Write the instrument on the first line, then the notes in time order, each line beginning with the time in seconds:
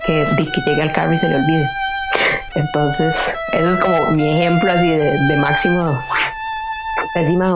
violin
0.00 E5
0.45 F#5
0.83 G5
2.51 F#5
3.34 E5
4.17 F5
4.98 G5
5.86 A5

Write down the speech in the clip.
que, que llegue al carro y se le olvide. Entonces, ese es como mi ejemplo así de, de máxima pésima